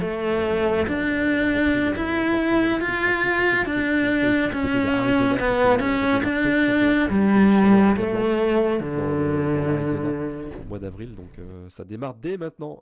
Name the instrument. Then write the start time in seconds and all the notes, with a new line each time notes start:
cello
0.00 A3
0.87 D4
1.96 E4
2.81 F4
3.65 D4
4.52 C#4
5.39 B3
5.79 C#4
6.23 D4
7.09 G3
7.96 A3
8.79 D3